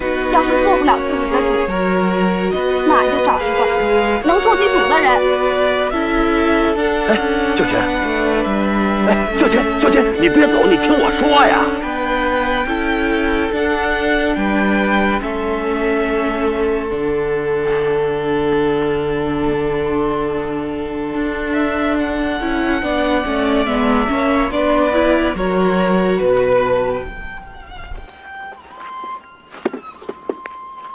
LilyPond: <<
  \new Staff \with { instrumentName = "violin" } { \time 4/4 \tempo 4 = 71 b'4 cis''2 dis''4 | f''4 fis''4 d''4 e''4 | fis''2 e''2 | fis''2 g''2 |
fis''4 g''4 e''2 | fis''1~ | fis''4. e''8 fis''2 | e''4 d''4 cis''4 b'4 | }
  \new Staff \with { instrumentName = "violin" } { \time 4/4 fis'4. gis'8 ais'4 b'4~ | b'4 cis''4 b'4 a'4~ | a'4 b'2 a'4~ | a'2 b'4 a'4~ |
a'4 b'4 a'2~ | a'1~ | a'2. d''4~ | d''8 cis''8 b'4 ais'4 b'4 | }
  \new Staff \with { instrumentName = "viola" } { \time 4/4 dis'4 cis'4 fis'2 | gis'4 fis'2 e'4 | d'2. cis'4 | d'2. e'4 |
d'2 cis'2 | d'1~ | d'2~ d'8 e'8 d'8 cis'8 | b8 cis'8 d'8 e'8 fis'2 | }
  \new Staff \with { instrumentName = "cello" } { \time 4/4 b4 ais4 fis4 b4 | ais8 gis8 ais4 b4 cis'4 | d'8 cis'8 b8 a8 g4 a4 | d'4 cis'4 b4 cis'4 |
d'4 g4 a2 | d1~ | d4 d'4. cis'8 b8 a8 | gis8 ais8 b4 fis4 b,4 | }
>>